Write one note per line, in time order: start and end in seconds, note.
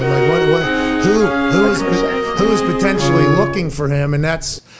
0.00 0.60 D#4
0.00 0.61 F#4
0.00 0.59 A#4
0.00 1.19 F#5
0.61 1.20 C4
0.61 1.19 D#4
0.61 1.79 G#4
1.19 2.08 C#4
1.19 1.77 C#4
1.19 1.79 F5
1.77 2.37 F#3
1.77 2.37 A#4
1.77 2.99 D#5
2.08 2.23 C4
2.24 2.36 A#3
2.36 2.98 G#3
2.36 2.96 C4
2.36 3.56 G#4
2.98 3.57 C#3
2.98 3.59 F4
2.98 3.59 C#5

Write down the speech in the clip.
I'm like, what? what who? Who is 100%. who is potentially looking for him? And that's